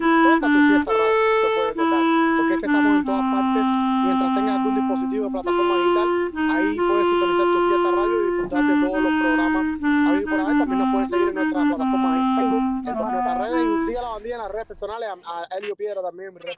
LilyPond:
\new Staff \with { instrumentName = "clarinet" } { \time 4/4 \tempo 4 = 138 e'4 d'4 a'2 | e'2 d'4 c'4~ | c'1~ | c'8 f'2 dis'4 f'8~ |
f'2.~ f'8 d'8~ | d'8 dis'2 d'4 dis'8 | d'8 c'4 f'8 dis'8 d'8 c'4~ | c'4. b16 a16 b4 e'4 | }